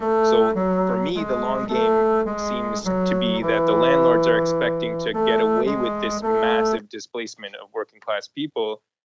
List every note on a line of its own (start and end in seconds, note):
0.00 0.54 A3
0.54 1.11 F#3
1.15 1.68 G#3
1.68 2.24 A3
2.24 2.81 G#3
2.85 3.41 F#3
3.41 5.10 E3
5.13 5.64 A3
5.64 6.21 G#3
6.21 6.78 A3